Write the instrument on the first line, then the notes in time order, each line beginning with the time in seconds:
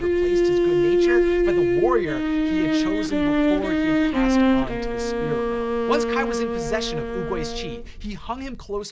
viola
0.00 F4
2.05 D#4
3.10 D4
3.62 D#4
4.13 C4
4.68 A#3